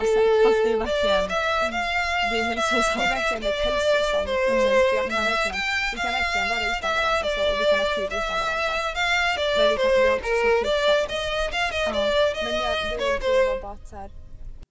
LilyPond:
\new Staff \with { instrumentName = "violin" } { \time 4/4 \tempo 4 = 141 a'2 d''4 e''4 | f''2 e''4 f''8 e''8 | d''2 c''2 | e''4 g''4 f''2 |
e''4 d''2 e''4~ | e''4 f''4 d''4 c''4 | ais'4 d''4 dis''4 f''8 dis''8 | d''4 dis''4. cis''8 c''4 | }